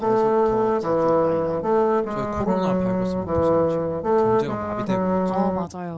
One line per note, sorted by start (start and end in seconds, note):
0.00 0.81 A3
0.81 1.62 E3
1.62 2.02 A3
2.05 2.45 G#3
2.45 3.25 F#3
3.25 4.02 E3
4.02 4.43 A3
4.47 4.86 G#3
4.86 5.65 F#3